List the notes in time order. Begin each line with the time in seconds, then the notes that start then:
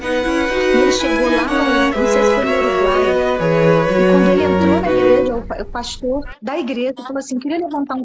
0.00 B3 D#4 B4 F#5
0.23 C#4 E4
0.49 D#4 F#4
0.98 E4 G#5
1.23 D#4
1.45 A#3 C#4 C#5 F#5
1.91 G#3 G#4 B4 E5
2.42 A#3 F#4 C#5
2.92 B3 D#5
3.14 B4
3.39 E3 G#4 C#5
3.89 F#3 F#4
4.35 F#2 A#4
4.59 E4
4.83 B2 D#4 F#4 B4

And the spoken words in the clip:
E ele chegou lá no, não sei se foi no Uruguai, e quando ele entrou na igreja, o pastor da igreja falou assim: queria levantar um